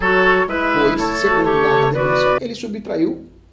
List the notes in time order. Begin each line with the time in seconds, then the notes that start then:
0.00 F#3 F#4 A4 C#5
0.47 G#3 E4 B4 E5
0.96 A3 A4 C#5
1.22 F#4
1.43 G4 A4 C#5
1.93 B3 F#4 B4 D5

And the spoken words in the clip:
Pois, segundo narra a denúncia, ele subtraiu